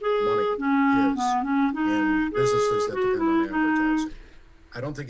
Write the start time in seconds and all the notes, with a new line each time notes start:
0.00 G#4
0.57 C#4
1.15 B3
1.43 C#4
1.72 D#4
2.31 G#4
2.92 F#4
3.16 E4
3.48 D#4